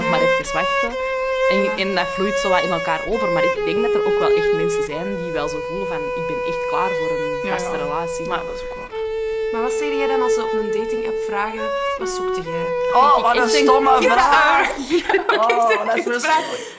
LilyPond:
\new Staff \with { instrumentName = "violin" } { \time 4/4 \tempo 4 = 135 c''4 cis''4 c''2 | cis''2. c''4 | gis'2. b'4~ | b'1~ |
b'1 | a'1~ | a'2 cis''4 fis'4 | b'2 a'2 | }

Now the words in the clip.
nog maar even wachten. En, Ja. en dat vloeit zo wat in elkaar over. Maar ik denk dat er ook wel echt mensen zijn die wel zo voelen van ik ben echt klaar voor een Ja, vaste ja. relatie. Maar dat is ook waar. Maar wat zeg jij dan als ze op een dating-app vragen, wat zoekte jij? Oh, ik wat een een- stomme vraag! Oh, dat is dus- vraag.